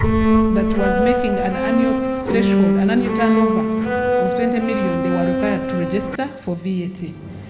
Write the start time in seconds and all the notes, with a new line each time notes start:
0.01 A3
0.76 B3
1.51 C4
2.30 G3
3.07 A3
3.84 B3
4.59 C4